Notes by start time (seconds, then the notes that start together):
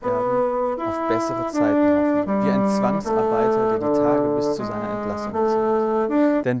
0.01 B3
0.77 E4
1.52 D4
2.26 G3
3.04 A3
3.79 D3
4.58 G#3
5.32 A3
6.08 D4